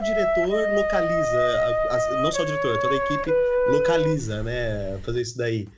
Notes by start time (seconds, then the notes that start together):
0.00 E5
0.49 D#5
2.33 C#5
3.26 B4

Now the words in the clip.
diretor localiza, não só o diretor, toda a equipe localiza, né? Fazer isso daí.